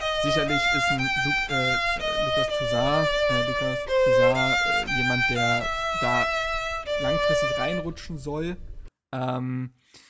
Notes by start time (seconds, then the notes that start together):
0.00 D#5
0.48 F5
0.98 G5
1.49 F5
1.99 D#5
2.49 D5
3.88 C5
4.34 F5
4.87 G5
5.35 F5
5.60 E5
6.86 D5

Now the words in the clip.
Sicherlich ist ein Lu äh, äh, Lukas Toussaint, äh, Lukas Toussaint äh, jemand, der da langfristig reinrutschen soll. Ähm,